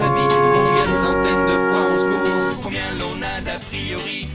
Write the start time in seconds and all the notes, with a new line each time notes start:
0.00 C#3 F4 G#4 C#5
0.85 F#3 C#4 F#4 A#4